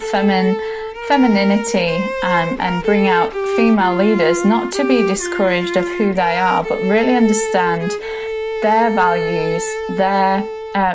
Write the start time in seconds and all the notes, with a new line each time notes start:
0.00 A4
0.94 A#4
1.86 C5
2.60 A#4
2.83 A4
3.32 G4
3.79 F4
4.72 G4
5.19 F4
6.15 A#4
6.63 A4
7.79 G#4
8.00 A4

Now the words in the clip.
feminine femininity um, and bring out female leaders, not to be discouraged of who they are, but really understand their values, their uh,